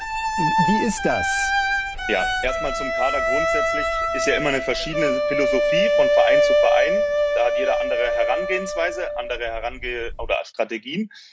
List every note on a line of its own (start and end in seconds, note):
0.00 0.97 A5
0.97 1.95 G5
1.98 2.47 F#5
2.47 4.93 E5
4.93 9.36 D5